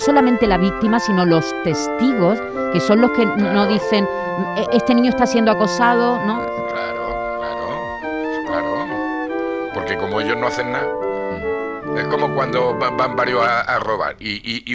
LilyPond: <<
  \new Staff \with { instrumentName = "trumpet" } { \time 4/4 \tempo 4 = 142 e''2 a''4 g''4 | f''2 e''4 f''4 | g''4 a''2 g''4~ | g''4 a''2 f''4~ |
f''4. ais''4. g''8 a''8 | ais''4 a''4 g''2 | fis''2 e''2 | d''2 c''4 b'4 | }
  \new Staff \with { instrumentName = "horn" } { \time 4/4 c''1 | d''2 c''4 a'4 | c''2~ c''8 d''16 e''16 d''4 | c''2. d''4~ |
d''2. ais'4 | d''4 c''8 b'4. a'4~ | a'4 b'2 a'8 e'8 | fis'4. g'8 a'8 fis'8 g'4 | }
  \new Staff \with { instrumentName = "trombone" } { \time 4/4 a'4 g'4 f'4 g'4 | a'4 g'2 f'4 | e'4 f'2. | e'4 f'2.~ |
f'2. dis'4 | f'4 fis'4 g'4 e'4 | d'2. cis'4 | a2 d'2 | }
  \new Staff \with { instrumentName = "tuba" } { \time 4/4 a4 c'4 f'4 e'4 | d'4 b4 c'4 d'4 | c'8 ais8 a8 g8 f4 ais4 | c'4 f2 ais4~ |
ais2. dis'4 | d'4 dis'4 e'4 cis'4 | d'8 cis'8 b8 a8 g4 a4 | d4. e8 fis8 d8 g4 | }
>>